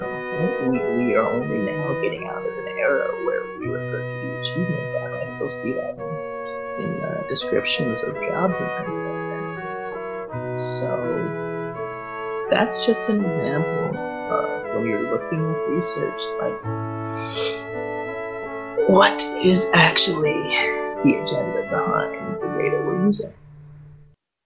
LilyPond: <<
  \new Staff \with { instrumentName = "trumpet" } { \time 4/4 \tempo 4 = 83 dis''4 e''4 dis''4 cis''4~ | cis''4 dis''2.~ | dis''16 cis''2 dis''4 e''8 dis''16~ | dis''16 cis''2 b'4.~ b'16~ |
b'16 cis''4 dis''4 e''4 fis''8.~ | fis''16 e''8. d''16 cis''4.~ cis''16 a'4 | e''2 fis''4 e''4 | d''4 e''2 d''4 | }
  \new Staff \with { instrumentName = "horn" } { \time 4/4 fis'4 gis'8 ais'8 b'4 ais'4~ | ais'4 b'2.~ | b'16 cis''2 b'4.~ b'16~ | b'4~ b'16 ais'4 fis'4 gis'8.~ |
gis'16 a'2 gis'4 b'8.~ | b'4~ b'16 a'4.~ a'16 e'4 | a'2.~ a'8 g'8 | fis'4 b'4 a'2 | }
  \new Staff \with { instrumentName = "trombone" } { \time 4/4 b2 fis'2~ | fis'1~ | fis'2.~ fis'16 e'8 fis'16~ | fis'16 gis'4 fis'8 e'8 dis'4 e'8.~ |
e'4~ e'16 fis'4 b4 d'8.~ | d'16 e'2~ e'8. cis'4~ | cis'8 d'8 e'8 cis'8 d'4 cis'4 | d'2 cis'4 fis'4 | }
  \new Staff \with { instrumentName = "tuba" } { \time 4/4 b8 ais8 gis4 dis8 e8 fis4~ | fis4 b,2~ b,16 b8.~ | b16 ais2 b8 ais8 gis8 fis16~ | fis16 e4 fis4 b,4 e8.~ |
e16 a4 fis4 e4 b8 a16~ | a16 gis4 a4.~ a16 a,4 | a8 b8 cis'8 a8 d'4 a4 | b8 a8 g4 a4 d4 | }
>>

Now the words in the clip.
on, right? We, we are only now getting out of an era where we refer to the achievement gap. I still see that in, in uh, descriptions of jobs and things like that. So that's just an example of when you're looking at research, like what is actually the agenda behind the data we're using.